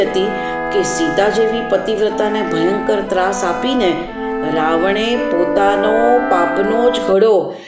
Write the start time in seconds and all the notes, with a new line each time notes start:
0.00 E3 B3 G#4 E5
2.06 A3 C4 A4
3.06 G#3 B3 B4
4.06 A3 C4 A4
5.11 B3 D4 D5
5.63 G4
6.14 C4 E5
6.64 B3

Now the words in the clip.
હતી કે સીતા જેવી પતિવ્રતાને ભયંકર ત્રાસ આપીને રાવણે પોતાનો પાપનો જ ઘડો